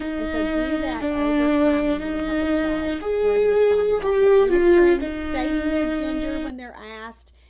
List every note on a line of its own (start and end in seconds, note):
0.00 0.99 D#4
1.00 2.00 D4
2.00 3.00 D#4
3.01 4.01 G#4
4.02 4.49 G4
4.49 4.99 F4
5.00 6.50 D#4